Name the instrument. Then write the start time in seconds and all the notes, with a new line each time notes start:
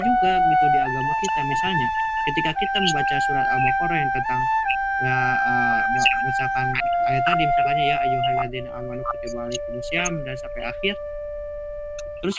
flute
0.00 F#5
0.83 A5
2.54 G5
4.23 A5
4.64 G5
6.79 F5
8.47 D5